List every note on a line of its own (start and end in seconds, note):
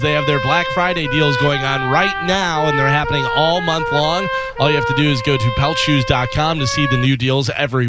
0.00 0.99 C5
1.03 1.50 B4
1.50 2.51 G4
2.53 3.03 A4
3.03 3.53 A#4
3.53 3.77 G#4
3.77 4.02 A#4
4.02 4.52 C5
4.55 5.04 A#4
5.04 6.55 C5
6.57 7.07 C#5